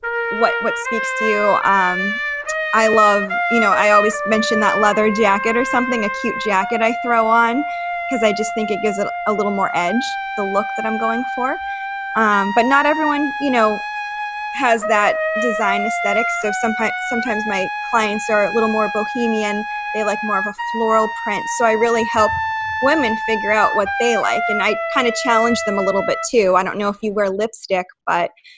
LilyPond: \new Staff \with { instrumentName = "trumpet" } { \time 4/4 \tempo 4 = 73 ais'4 c''4 d''4 dis''4 | f''8 dis''8 d''4 c''2 | f''1 | g''2. ais''4 |
gis''2 dis''4 f''4 | fis''4 gis''2.~ | gis''4 ais''2 a''4~ | a''4 g''8 f''8 e''2 | }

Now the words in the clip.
what what speaks to you. Um, I love, you know, I always mention that leather jacket or something, a cute jacket I throw on because I just think it gives it a little more edge, the look that I'm going for. Um, but not everyone, you know, has that design aesthetic. So sometimes, sometimes my clients are a little more bohemian. They like more of a floral print. So I really help women figure out what they like, and I kind of challenge them a little bit too. I don't know if you wear lipstick, but